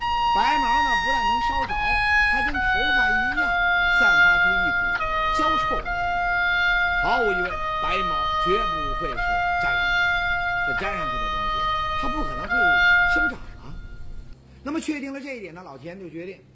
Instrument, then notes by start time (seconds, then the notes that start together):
oboe
0.00 A#5
1.68 G#5
2.53 F#5
3.35 F5
4.98 D#5
5.84 F5
7.49 D#5
9.15 F5
10.83 D#5
12.48 F5